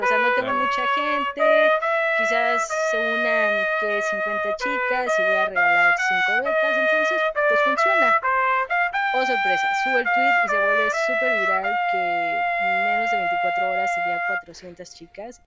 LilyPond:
\new Staff \with { instrumentName = "trumpet" } { \time 4/4 \tempo 4 = 133 b'4 cis''2 dis''4 | e''2 dis''2~ | dis''2~ dis''16 b'4 dis''8.~ | dis''16 f''4 fis''4 dis''4.~ dis''16~ |
dis''16 d''4 e''4 c''4 f''8 g''16~ | g''2~ g''16 f''4 d''8.~ | d''16 e''4. f''2~ f''16~ | f''1 | }